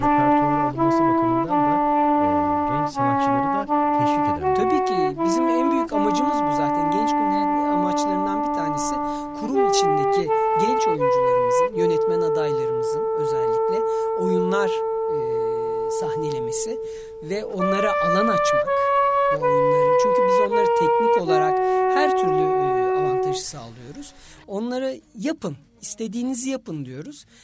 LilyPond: \new Staff \with { instrumentName = "saxophone" } { \time 4/4 \tempo 4 = 82 d'4 e'4 d'2 | cis'4 d'4 fis'4 e'4 | d'1~ | d'4 g'4 a'4 b'4 |
a'1~ | a'1 | d''4. cis''4 b'4. | ais'4 fis'2. | }